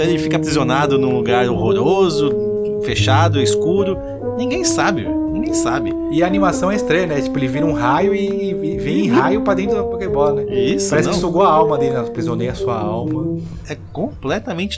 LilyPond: \new Staff \with { instrumentName = "tuba" } { \time 4/4 \tempo 4 = 143 dis2 gis4 g8 f8 | g4 gis2 gis,4 | gis4 cis'4 b4 e'4 | dis'4 e'2 d'8 c'8 |
b4 c'4 d'4 g4~ | g2 c'4 ais4 | gis4 g4 f4 g8 a8 | ais4 e8 fis8 g8 f8 dis8 e8 | }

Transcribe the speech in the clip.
ele fica aprisionado num lugar horroroso, fechado, escuro. Ninguém sabe, ninguém sabe. E a animação é estranha, né? Tipo, ele vira um raio e, e- e vem em raio pra dentro da Pokébola, né? Isso, Parece não. que sugou a alma dele, né? aprisionei a sua alma. é completamente